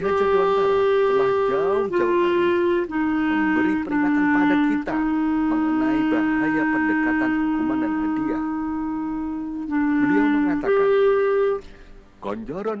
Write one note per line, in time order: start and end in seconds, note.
0.00 1.90 G4
1.90 2.86 F4
2.87 3.84 D#4
3.87 4.83 D4
4.86 9.68 D#4
9.68 10.63 D4
10.63 11.60 G4